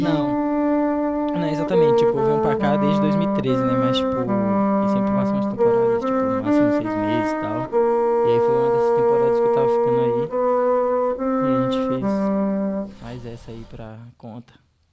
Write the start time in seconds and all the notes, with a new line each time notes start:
0.00 D4
1.71 A#3
2.15 A3
2.58 G3
3.45 C4
4.25 G3
5.57 A#3
6.00 C4
6.43 D4
6.83 D#4
7.71 A#3
10.29 B3
11.17 C4
12.00 G3